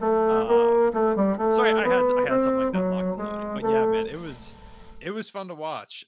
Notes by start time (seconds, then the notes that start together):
0.00 A3
0.47 A#3
0.93 A3
1.15 G3
1.37 A3
1.82 B3
2.28 C4
2.72 F#3
3.16 G#3
3.61 A3